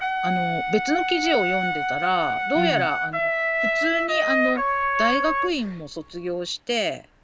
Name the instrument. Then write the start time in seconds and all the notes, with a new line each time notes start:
trumpet
0.00 F#5
3.12 E5
4.08 D#5
4.56 C#5